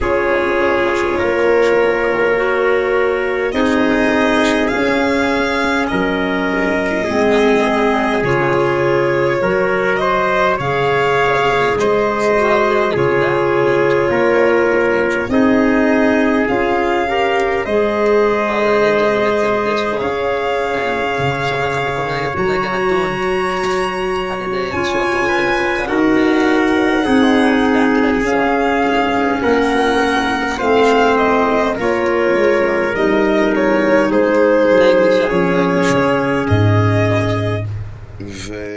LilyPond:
<<
  \new Staff \with { instrumentName = "violin" } { \time 4/4 \tempo 4 = 51 cis''2. dis''4 | f''4 dis''2 cis''4~ | cis''8 dis''8 f''4 dis''4 cis''4~ | cis''4 dis''4 f''4 dis''4~ |
dis''4 f''2 ais''4~ | ais''4 gis''4 fis''2 | f''4 fis''4 f''8 dis''8 cis''4 | dis''8 cis''8 c''4 cis''4 dis''4 | }
  \new Staff \with { instrumentName = "trumpet" } { \time 4/4 gis'4 ais'2 gis'4~ | gis'4 ais'4 gis'2 | ais'8 c''8 cis''4 c''4 gis'4 | ais'4 gis'4. ais'8 c''4~ |
c''4 cis''2.~ | cis''4. b'8 ais'4 gis'4~ | gis'4 ais'4 c''4 ais'4~ | ais'4 gis'2. | }
  \new Staff \with { instrumentName = "clarinet" } { \time 4/4 f'2 fis'4 dis'4 | cis'2 c'4 f'4 | fis'4 gis'4. fis'8 f'4~ | f'4 dis'4 f'8 g'8 gis'4~ |
gis'2. fis'4~ | fis'4 f'4 fis'4 dis'4 | cis'2 c'4 f'4 | dis'2 cis'2 | }
  \new Staff \with { instrumentName = "tuba" } { \time 4/4 cis'4 ais2 c'4 | cis'4 fis4 gis4 cis4 | fis4 cis4 gis4 cis4 | ais4 c'4 cis'4 gis4~ |
gis4 cis'4 cis4 fis4~ | fis4 cis'4 dis'4 c'4 | cis'4 ais4 a4 ais8 gis8 | g4 gis8 fis8 f8 cis8 gis,4 | }
>>